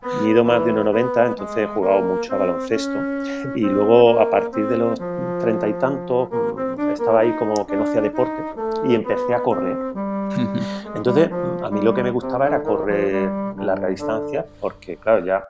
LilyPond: \new Staff \with { instrumentName = "bassoon" } { \time 4/4 \tempo 4 = 133 b4 e4 b4 gis4 | ais4 c'4 cis'2 | c'4 ais4 c'4 f4~ | f2 ais8 c'8 d'8 ais8 |
dis'4 d'4 dis'4 a4 | b4 c'4 g2 | gis8 g8 f4 g4 c8 d8 | dis8 f8 g4 g,4 d4 | }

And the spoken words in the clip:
Mido más de 1,90, entonces he jugado mucho a baloncesto. Y luego, a partir de los treinta y tantos, mm, estaba ahí como que no hacía deporte y empecé a correr. Entonces, mm, a mí lo que me gustaba era correr larga distancia, porque, claro, ya